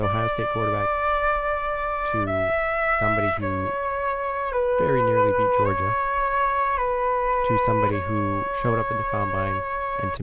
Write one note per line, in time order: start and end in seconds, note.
0.01 2.26 D5
2.26 3.40 E5
3.40 4.52 C#5
4.52 5.65 B4
5.65 6.77 C#5
6.77 7.90 B4
7.91 10.17 C#5